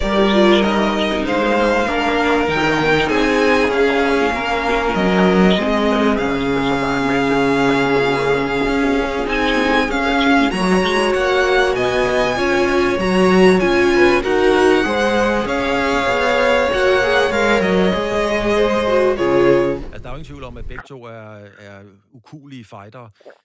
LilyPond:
<<
  \new Staff \with { instrumentName = "violin" } { \time 4/4 \tempo 4 = 97 d''4 dis''4 f''2 | g''4 gis''4 f''2 | dis''2 f''2~ | f''2. gis''4 |
f''4 ais''4 fis''4 gis''4~ | gis''4 ais''4 gis''4 fis''4~ | fis''4 f''2 fis''4 | f''8 dis''2~ dis''8 cis''4 | }
  \new Staff \with { instrumentName = "violin" } { \time 4/4 ais'2 c''4 ais'4~ | ais'4 gis'2 ais'4~ | ais'4 gis'2.~ | gis'1~ |
gis'4 cis''2 dis''4 | cis''2~ cis''8 b'8 ais'4 | c''4 cis''2.~ | cis''2 c''4 gis'4 | }
  \new Staff \with { instrumentName = "viola" } { \time 4/4 g'8 f'8 dis'2 d'4 | dis'2 cis'2~ | cis'4 c'4 cis'2~ | cis'2. dis'4 |
cis'4 fis'2. | f'4 fis'4 f'4 fis'4 | gis'2. fis'8 gis'8 | ais'4 gis'4. fis'8 f'4 | }
  \new Staff \with { instrumentName = "cello" } { \time 4/4 g2 gis4 ais4 | dis4 c'4 cis'4 ais4 | fis4 gis4 cis2~ | cis2 cis'4 c'4 |
cis'4 fis8 gis8 ais4 b4 | cis'4 fis4 cis'4 dis'4 | gis4 cis'4 b4 ais4 | gis8 fis8 gis2 cis4 | }
>>